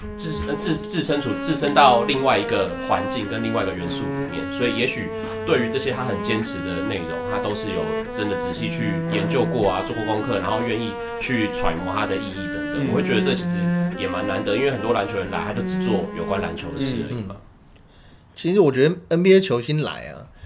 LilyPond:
\new Staff \with { instrumentName = "cello" } { \time 4/4 \tempo 4 = 112 gis2 cis'4 gis4 | ais4 c'4 cis'4 cis4 | cis'4 a2 gis4 | cis'4 b4 a4 b4 |
e2 e'8 dis'8 cis'8 b8 | ais4 b4 cis'4 d'4 | fis4 f4 c'4 cis'8 c'8 | ais8 gis8 fis4 gis4 cis4 | }